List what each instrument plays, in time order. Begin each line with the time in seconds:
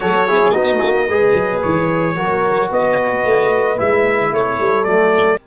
0.00 tuba F#3, trombone F#4, horn A4, trumpet C#5
0.27 trombone E4, horn G#4
0.51 tuba B3, trombone D#4, horn F#4, trumpet D#5
0.83 tuba A#3
1.06 tuba G#3, trombone G#4, horn B4
1.33 tuba F#3
1.62 tuba E3, trumpet C#5
2.15 tuba F#3, trombone F#4, horn A#4
2.69 tuba B3, horn B4, trumpet D#5
3.24 tuba A3
3.77 tuba G#3, trombone E4, trumpet E5
4.32 tuba A3, horn A4, trumpet C#5
4.59 tuba G3
4.84 tuba F#3, trombone A3, trumpet D5